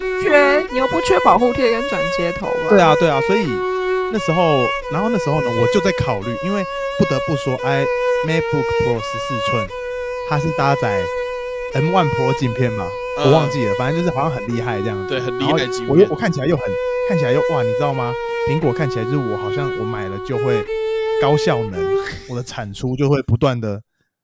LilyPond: \new Staff \with { instrumentName = "violin" } { \time 4/4 \tempo 4 = 87 fis'4 b'4 cis''4. b'8~ | b'8 ais'8 fis'4 cis''4 b'4~ | b'4 cis''2 b'4 | ais'4 cis''4 b'2~ |
b'4 ais'4 b'2~ | b'4 fis'2. | b'2 ais'4 fis'4~ | fis'4. gis'8 a'4. g'8 | }